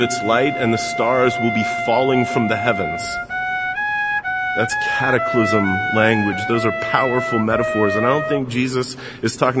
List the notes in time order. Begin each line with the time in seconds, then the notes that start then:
0.00 F5
3.28 F#5
3.74 G#5
4.23 F#5
4.69 G#5
5.16 E5
5.63 F#5
6.09 G#5
6.32 F#5
6.53 E5
7.49 D#5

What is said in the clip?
its light, and the stars will be falling from the heavens. That's cataclysm language. Those are powerful metaphors. And I don't think Jesus is talking